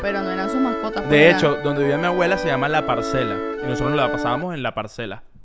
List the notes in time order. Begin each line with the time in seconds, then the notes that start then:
0.00 C#4 E4 A4 E5
0.91 D4 F#5
1.80 B3 B4 G5
2.67 C#4 E4 A4 E5
3.57 D4 F#5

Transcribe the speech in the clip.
pero no eran sus mascotas. pues, De era- hecho, donde vivía mi abuela se llama La Parcela. Y nosotros nos la pasábamos en La Parcela.